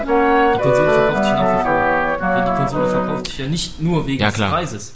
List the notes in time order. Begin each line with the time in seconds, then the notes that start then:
0.00 C#4
0.06 A#3 C#5 F#5
0.56 B3 F#4 B4 D5
0.85 A3
1.08 G3 B3 E5
1.38 F#3 A4
1.63 E3 G4 C#5
2.19 F#3 A#3 F#4
2.45 E4
2.70 B2 F#3 D#4 B4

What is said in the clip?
Die Konsole verkauft sich nach wie vor die Konsole verkauft sich ja nicht nur wegen ja, des Preises.